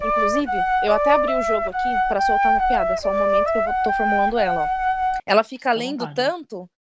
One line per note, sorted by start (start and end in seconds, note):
0.00 0.43 D5
0.45 0.87 F#5
0.87 1.27 D5
1.27 1.70 E5
1.71 2.14 F#5
2.17 2.59 G5
2.59 2.78 F#5
2.78 2.99 E5
3.02 3.45 D5
3.45 3.66 E5
3.66 3.88 F#5
3.88 4.31 G5
4.34 5.20 F#5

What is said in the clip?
Inclusive, eu até abri o jogo aqui pra soltar uma piada, só um momento que eu vou, tô formulando ela, ó. Ela fica lendo tanto